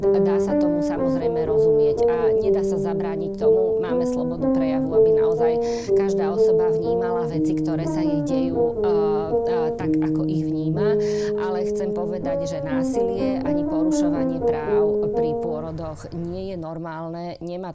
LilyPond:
\new Staff \with { instrumentName = "tuba" } { \time 4/4 \tempo 4 = 123 g4 d'4 c'8 ais8 a4 | ais8 a8 g2 a4 | b4 c'4 a4 ais4 | g4 a4 ais4 dis4 |
dis'8 d'8 c'8 ais8 gis4 ais4 | dis2 gis2~ | gis4 cis'4 c'8 ais8 c'8 d'8 | dis'8 d'8 c'8 ais8 gis4 ais4 | }